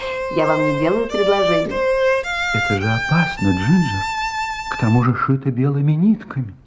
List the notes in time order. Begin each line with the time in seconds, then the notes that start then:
0.00 C5
1.09 D5
1.70 C5
2.23 F5
2.80 G5
3.36 A5